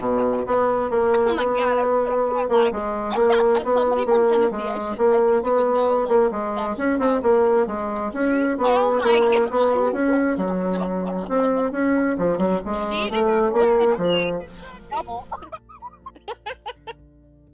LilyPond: \new Staff \with { instrumentName = "bassoon" } { \time 4/4 \tempo 4 = 133 b,4 b4 ais4 b4~ | b4. ais8 gis4 ais4 | b4 ais4 gis4 ais4 | b4. ais8 gis4 cis'8 c'8 |
ais4 gis4 cis'4 b4 | ais4 b4 cis'4 fis4~ | fis4 c'4 cis'4 f8 fis8 | gis4 a4 ais4 f4 | }